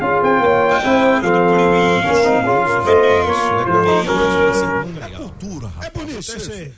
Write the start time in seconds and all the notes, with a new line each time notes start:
0.00 C#4 F4 G#4 F5
0.22 C4 G5
0.39 A#3 C#5
0.83 C4 E4 C5
1.21 F3 C4 A4 F5
2.03 A#3 C#4 A#4
2.23 C4 D#4
2.44 C#4 F4 G#4
2.66 A#4
2.84 A3 C5 D#5
3.24 A#3 A#4 C#5
3.65 F3 A4 C5
3.86 D#4
4.05 F#3 C#4 A#4